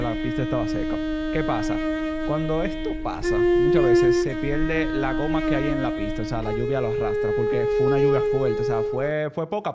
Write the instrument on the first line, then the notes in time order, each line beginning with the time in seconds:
viola
0.00 D#4
3.21 F4
4.27 D#4
6.43 G#4